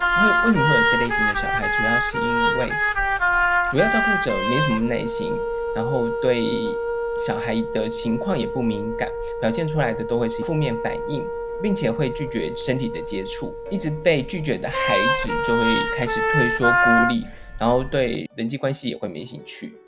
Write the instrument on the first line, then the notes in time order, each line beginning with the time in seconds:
oboe
0.00 F4
0.54 A#4
1.08 G#4
1.34 G4
1.61 G#4
2.13 A#4
2.69 G#4
2.95 G4
3.19 F4
3.77 G4
4.28 C5
4.81 A#4
14.72 C5
15.28 A#4
16.06 A4
16.61 F4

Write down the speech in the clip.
会为什么会有这类型的小孩？主要是因为。主要照顾者没什么耐心，然后对小孩的情况也不敏感，表现出来的都会是负面反应，并且会拒绝身体的接触。一直被拒绝的孩子就会开始退缩孤立，然后对人际关系也会没兴趣。